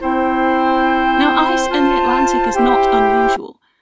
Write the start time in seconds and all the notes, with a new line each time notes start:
0.00 C4 E4 C5 G5
1.67 F4 A5
2.53 E4 G4 G5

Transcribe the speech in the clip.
Now, ice in the Atlantic is not unusual,